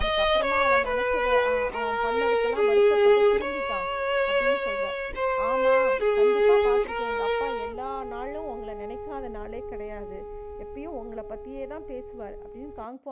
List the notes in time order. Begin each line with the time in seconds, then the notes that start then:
0.00 D#5
0.42 C#5
0.84 B4
1.73 A#4
2.55 G#4
3.41 C#5
5.15 C5
5.99 G#4
6.87 A#4
7.73 G#4